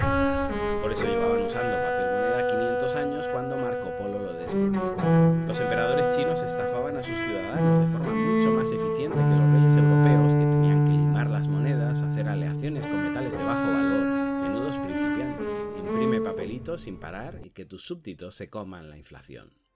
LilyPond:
\new Staff \with { instrumentName = "double bass" } { \time 4/4 \tempo 4 = 117 cis'4 gis4 ais4 b4~ | b1~ | b8. g8 fis8 e4 b4~ b16~ | b4.~ b16 e'4 e4 a16~ |
a4.~ a16 d2~ d16~ | d1~ | d4 d'4 cis'2~ | cis'4 d'4 gis4 a4 | }